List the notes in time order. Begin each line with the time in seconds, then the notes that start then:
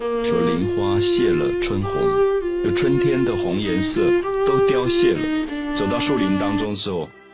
0.00 A#3
0.60 F4
1.82 G4
2.41 F4
3.62 D#4
3.95 F4
4.22 G4
4.85 F4
5.15 D#4
5.49 D4